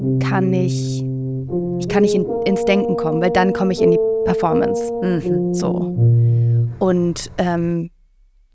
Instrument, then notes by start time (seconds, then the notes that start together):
tuba
0.00 C3
1.51 F3
1.87 G#3
2.28 A#3
3.77 A3
4.47 A#3
5.23 F3
5.95 A#2